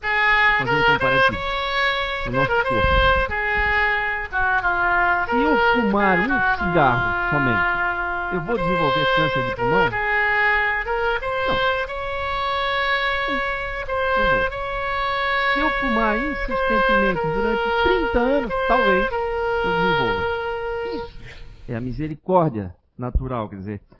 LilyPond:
\new Staff \with { instrumentName = "oboe" } { \time 4/4 \tempo 4 = 91 gis'4 ais'8 c''8 cis''4. c''16 ais'16 | c''4 gis'4. fis'8 f'4 | ais'4 gis'8 fis'8 f'2~ | f'4 c''4. ais'8 gis'4~ |
gis'8 ais'8 c''4 cis''2~ | cis''4 c''4 cis''2~ | cis''4 c''4 ais'2 | c''4 ais'2. | }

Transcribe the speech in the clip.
Vou fazer um comparativo com o nosso corpo. Se eu fumar um cigarro somente, eu vou desenvolver câncer de pulmão? Não. Não vou. Se eu fumar insistentemente durante 30 anos, talvez eu desenvolva. Isso é a misericórdia natural, quer dizer,